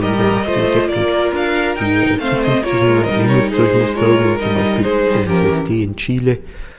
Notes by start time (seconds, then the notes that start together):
0.00 G3 G4 A#4 D#5
0.45 A3 F4 C5
0.87 A#3 A#4 D5
1.32 D4 F5
1.75 D#4 G5
2.18 A3 C4 C5 F5
2.42 D#5
2.63 A#3 F4 A#4 C#5
2.86 G#3
3.03 G3 D#4 D#5
3.27 C#5
3.49 G#3 G#4 C5
3.94 F4 A#4 C#5
4.38 G3 D#4 D#5
4.82 G#3 G#4 C5
5.10 G3
5.25 F3 C#4 G4 A#4
5.48 E3